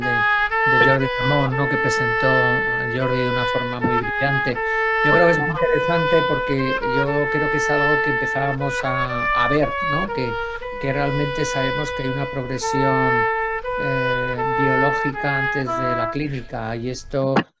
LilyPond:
\new Staff \with { instrumentName = "oboe" } { \time 4/4 \tempo 4 = 119 gis'4 a'4 b'4 a'4~ | a'2 b'4. a'8 | gis'4 a'2 b'4~ | b'4 c''8 ais'8 a'2~ |
a'4 b'8 cis''8 d''4 cis''4 | ais'4 b'2.~ | b'4 a'2 b'4~ | b'8 a'4. gis'4 e'4 | }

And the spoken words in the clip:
de, de Jordi Ramón, ¿no? que presentó Jordi de una forma muy brillante. Yo creo que es muy interesante porque yo creo que es algo que empezábamos a, ver, ¿no? que, que realmente sabemos que hay una progresión eh, biológica antes de la clínica y esto